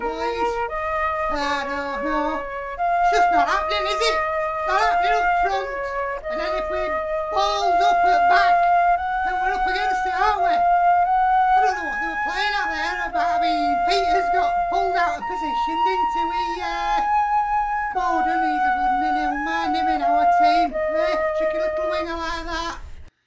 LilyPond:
\new Staff \with { instrumentName = "flute" } { \time 4/4 \tempo 4 = 87 ais'4 dis''4 cis''2 | f''4 dis''2 f''4 | cis''4 dis''2 f''4~ | f''4 fis''2 f''4 |
fis''4 gis''2 f''4~ | f''2 ais''2 | gis''2 fis''2 | gis''8 fis''8 f''4 dis''2 | }